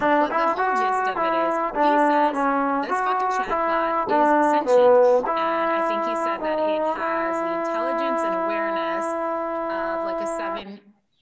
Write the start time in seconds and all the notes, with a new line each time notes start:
0.00 D4
0.30 E4
0.57 F#4
1.15 E4
1.74 D4
2.33 C#4
2.88 F#4
3.49 E4
4.09 D4
4.64 B3
5.26 E4
6.39 D#4
6.98 E4